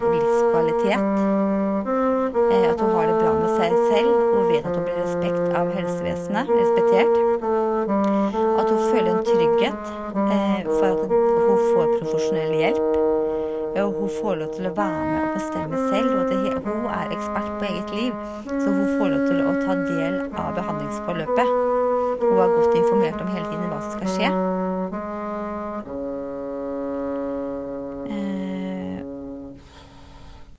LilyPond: \new Staff \with { instrumentName = "bassoon" } { \time 4/4 \tempo 4 = 65 ais4 g4 c'8 ais8 a4 | ais4 f2 ais4 | a8 g8 a4 ais8 gis8 g8 dis8 | ais4 dis2. |
dis'4 c'4 gis2 | cis'2 gis4 b4 | ais4 gis4 fis4 gis4 | cis1 | }